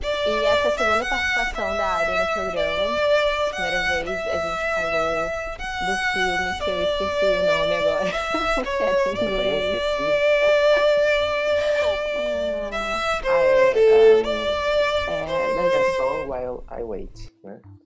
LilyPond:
\new Staff \with { instrumentName = "violin" } { \time 4/4 \tempo 4 = 118 d''4. e''8 fis''4 e''4~ | e''4 d''2 fis''4 | e''2. fis''4~ | fis''4 d''2. |
e''4 cis''4 d''2~ | d''1~ | d''4 e''4 c''4 a'4 | d''2 c''2 | }